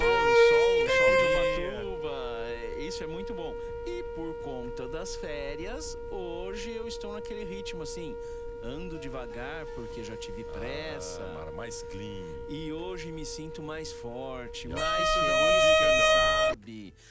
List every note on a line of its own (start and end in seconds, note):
0.00 0.87 A#4
0.87 1.73 C5
1.73 14.76 A#4
14.76 16.50 D#5